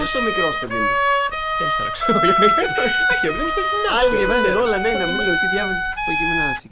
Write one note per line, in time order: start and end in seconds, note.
0.00 0.66 D#5
0.69 1.30 C#5
1.30 1.96 D#5
2.00 2.63 E5
2.63 3.28 F#5
3.28 3.94 D#5
3.97 4.62 B4
4.65 5.96 F#5
5.96 6.60 G#5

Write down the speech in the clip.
Πόσο μικρός παιδί μου; Ε, τέσσερα ξέρω. Όχι, παιδί μου στο γυμνάσιο. Άλλοι διαβάζουν ξέρεις, όλα, ναι, στο να γυμνα- μιλώ. Εσύ διάβαζε στο γυμνάσιο.